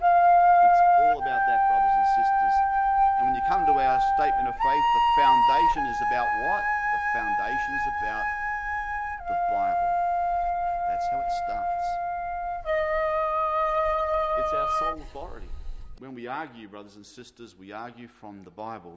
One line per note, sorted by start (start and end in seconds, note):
0.00 1.14 F5
1.14 4.58 G5
4.58 5.74 A#5
5.75 9.19 G#5
9.19 12.65 F5
12.65 14.95 D#5